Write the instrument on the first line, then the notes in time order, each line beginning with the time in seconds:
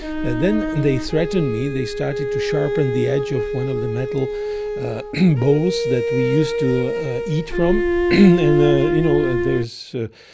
viola
0.00 D#4
1.09 G#4
5.36 A#4
7.50 F4